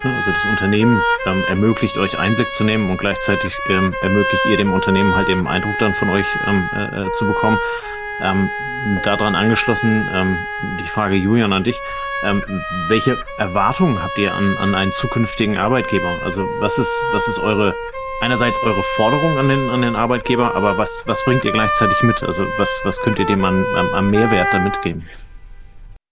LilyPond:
\new Staff \with { instrumentName = "oboe" } { \time 4/4 \tempo 4 = 77 gis'4 ais'8 c''8 cis''2 | c''8 cis''8 c''4 ais'4 gis'4~ | gis'4 ais'4 gis'2~ | gis'2. cis''4 |
dis''4 cis''2. | c''4 ais'2 c''4~ | c''2 ais'4 c''8 d''8~ | d''8 c''4 b'16 a'16 b'4 g'4 | }